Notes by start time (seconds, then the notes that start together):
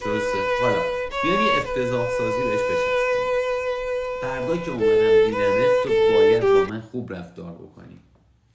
0.00 B4
1.11 C#5
1.64 B4
4.78 A4
5.32 B4
5.88 A4
6.41 G4